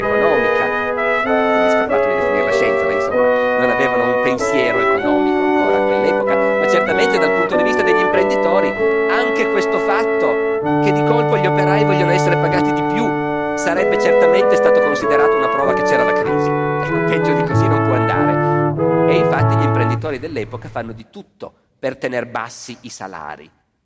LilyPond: <<
  \new Staff \with { instrumentName = "trumpet" } { \time 4/4 \tempo 4 = 96 dis''4. e''8 fis''4 e''4~ | e''4 dis''2 e''4 | fis''2 e''4 fis''8 e''8 | d''4 e''2.~ |
e''4 fis''2.~ | fis''2 e''4 d''4 | cis''4 d''4 b'2 | a'2 gis'4 a'4 | }
  \new Staff \with { instrumentName = "horn" } { \time 4/4 b'2 dis''4 cis''4~ | cis''4 b'2 a'8 g'8 | fis'4 b'2 ais'4 | fis'4 b'4 a'2~ |
a'1~ | a'2 b'2 | a'2. gis'4 | e'4 f'4 e'2 | }
  \new Staff \with { instrumentName = "trombone" } { \time 4/4 gis'2 a'4 gis'4 | g'4 fis'2 e'4 | d'2 cis'8 b8 cis'4 | d'2 cis'2~ |
cis'4 d'2.~ | d'2 b2 | e'4 d'4 fis'4 e'8 d'8 | cis'4 d'4 b4 cis'4 | }
  \new Staff \with { instrumentName = "tuba" } { \time 4/4 gis8 ais8 b4 c'4 cis'8 b8 | ais4 b2 cis'4 | d'4 g2 fis4 | b8 a8 g4 a2~ |
a4 d2. | d'2 gis2 | a4 fis4 d4 e4 | a,4 d4 e4 a,4 | }
>>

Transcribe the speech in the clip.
economica, Ecco che mi è scappato di definire la scienza, ma insomma, non avevano un pensiero economico ancora a quell'epoca, ma certamente dal punto di vista degli imprenditori, anche questo fatto che di colpo gli operai vogliono essere pagati di più sarebbe certamente stato considerato una prova che c'era la crisi. Ecco, peggio di così non può andare. E infatti gli imprenditori dell'epoca fanno di tutto per tenere bassi i salari.